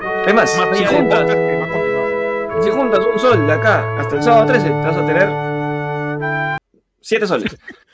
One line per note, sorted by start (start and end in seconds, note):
0.00 0.84 F#3
0.00 0.86 F#4
0.00 0.86 A4
0.00 0.82 D#5
0.84 1.68 E3
0.84 1.65 B3
0.84 1.66 G#4
0.84 2.49 E5
1.65 2.51 G#3
1.65 4.11 E4
1.65 2.48 B4
2.49 3.30 A3
2.49 6.58 A4
2.49 4.13 C#5
3.30 4.12 A2
4.13 6.58 D3
4.13 6.19 D4
4.13 6.19 F#5
6.19 6.58 E4
6.19 6.58 G5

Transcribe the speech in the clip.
Es más, más si allá del juntas, podcast que va a continuar, ¿no? si juntas un sol de acá hasta el sábado 13, te vas a tener 7 soles.